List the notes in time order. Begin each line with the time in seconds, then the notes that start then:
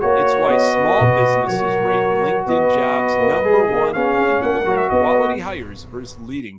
0.00 A#3 F#4 C#5
0.47 B3 D#5
0.72 B4
0.84 A#4
0.96 B2 B4
1.46 F#3 A#4 C#5
2.46 B3 B4 D#5
3.19 A#3
3.44 G#3 G#4
3.69 A#3 A#4
3.93 B3 C#4 G#4 F5
4.17 C#4
4.41 A#3 A#4 F#5
4.64 F#3 F#4
4.76 E5
4.89 B3 B4 D#5